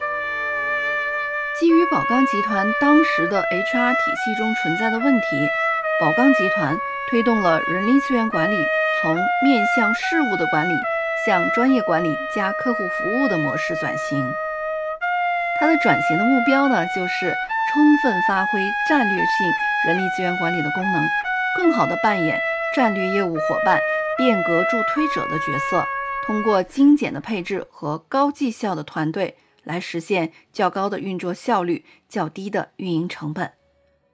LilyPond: \new Staff \with { instrumentName = "trumpet" } { \time 4/4 \tempo 4 = 72 d''2 cis''4 d''4 | e''4 fis''4 e''4 dis''4 | cis''2 dis''4 f''4 | fis''4 e''4 dis''2~ |
dis''2 f''2 | fis''4 a''4 gis''4 a''8 gis''8 | fis''4 gis''8 fis''8 e''2 | dis''4 e''4 cis''2 | }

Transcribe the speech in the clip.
基于宝钢集团当时的 HR 体系中存在的问题。宝钢集团推动了人力资源管理从面向事务的管理向专业管理加客户服务的模式转型。它的转型的目标呢，就是充分发挥战略性人力资源管理的功能，更好地扮演战略业务伙伴、变革助推者的角色，通过精简的配置和高绩效的团队来实现较高的运作效率、较低的运营成本。